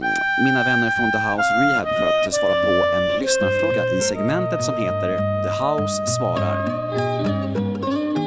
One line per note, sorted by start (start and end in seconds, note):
0.01 1.37 G5
1.37 1.82 F5
1.83 2.28 D#5
2.31 3.23 D5
3.23 4.14 C5
4.14 7.56 D#5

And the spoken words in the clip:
mina vänner från The House Rehab för att svara på en lyssnarfråga i segmentet som heter The House svarar.